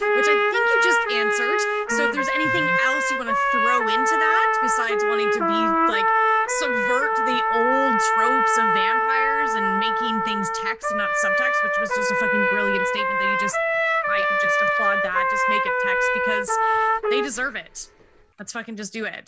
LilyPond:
\new Staff \with { instrumentName = "trumpet" } { \time 4/4 \tempo 4 = 111 gis'4 ais'4 gis'4. ais'8 | c''2 cis''4 a'4~ | a'4 gis'4 e'4 a'4 | b'4 a'2.~ |
a'1 | d''2 b'2 | c''4 e''4 d''2 | c''4 b'4. a'4 gis'8 | }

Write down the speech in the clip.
Which I think you just answered. So, if Mhm. there's anything else you want to throw into that besides wanting to be like subvert the old tropes of vampires and making things text and not subtext, which was just a fucking brilliant statement that you just, I could just applaud that. Just make it text because they deserve it. Let's fucking just do it.